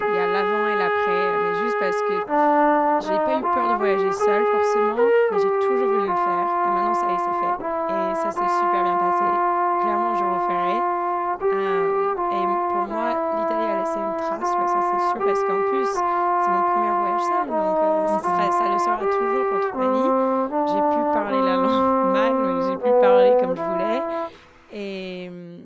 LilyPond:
\new Staff \with { instrumentName = "trombone" } { \time 4/4 \tempo 4 = 79 gis'2. d'4 | dis'8 f'8 g'8 gis'4 ais'8 g'4 | f'2 e'4 f'4~ | f'2. g'4 |
f'4 e'2 f'4 | g'4 f'2 dis'4 | f'4 g'4 c'4 d'4 | c'2 b4 e'4 | }